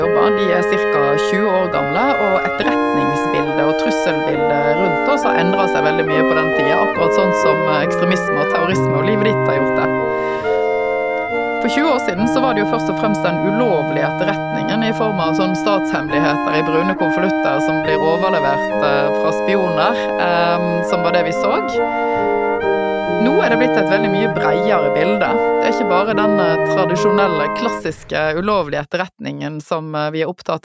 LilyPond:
<<
  \new Staff \with { instrumentName = "trumpet" } { \time 4/4 \tempo 4 = 69 dis''2 f''4 gis''4 | g''4 f''4 g''4 dis''4 | c''4 d''4 c''2 | f''2 g''2~ |
g''2~ g''8 gis''4 g''8~ | g''8 ais''4 gis''2~ gis''8 | f''2 g''2 | f''2 dis''4 c''4 | }
  \new Staff \with { instrumentName = "horn" } { \time 4/4 c''2 cis''4 ais'4~ | ais'4. gis'8 g'2 | c''4. b'8 g'2 | c''4 ais'2.~ |
ais'1~ | ais'4. c''2~ c''8~ | c''4 ais'4. gis'8 ais'8 g'8 | c''4 ais'8 gis'8 g'4 gis'4 | }
  \new Staff \with { instrumentName = "trombone" } { \time 4/4 gis'2. f'4 | dis'4 d'2 c'8 d'8 | dis'4 gis'8 g'16 f'16 dis'2~ | dis'4 d'4 dis'2~ |
dis'2~ dis'8 f'4 dis'8~ | dis'1~ | dis'8 c'8 d'4 dis'2~ | dis'4 d'4 dis'2 | }
  \new Staff \with { instrumentName = "tuba" } { \time 4/4 gis2 cis'4 d'4 | dis'4 ais4 b4 c'8 ais8 | gis8 g8 f8 g8 c4 c'8 ais8 | a4 ais4 dis2~ |
dis4. dis'4 d'4 dis'8~ | dis'8 g4 gis2~ gis8~ | gis4 ais8 gis8 g8 f8 dis4 | gis4 ais4 dis4 gis4 | }
>>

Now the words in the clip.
jobbe, de er ca. 20 år gamle, og etterretningsbildet og trusselbildet rundt oss har endra seg veldig mye på den tida, akkurat sånn som ekstremisme og terrorisme og livet ditt har gjort det. For 20 år siden så var det jo først og fremst den ulovlige etterretningen i form av sånn statshemmeligheter i brune konvolutter som blir overlevert eh, fra spioner, eh, som var det vi så. Nå er det blitt et veldig mye bredere bilde. Det er ikke bare den eh, tradisjonelle, klassiske, ulovlige etterretningen som eh, vi er opptatt